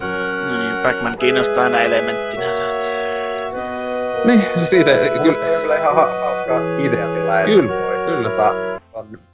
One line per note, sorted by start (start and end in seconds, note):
0.00 1.18 F#3
0.00 1.16 C#4
0.00 1.17 A#4
0.00 1.16 F#5
1.18 2.35 G#3
1.18 2.36 G#4
1.18 2.36 B4
1.18 3.54 E5
2.35 3.53 A#3
2.35 4.71 F#4
2.35 3.51 C#5
3.51 4.13 B3
3.51 7.63 B4
3.51 4.72 D#5
4.13 4.71 A#3
4.71 5.88 G#3
4.71 5.89 E4
4.71 5.87 E5
5.87 6.45 F#3
5.87 6.47 F#4
5.87 6.45 D#5
6.45 7.63 E3
6.45 7.65 G#4
6.45 8.78 C#5
7.66 8.78 F#3
7.66 8.24 F#4
7.66 8.78 A#4
8.24 8.78 E4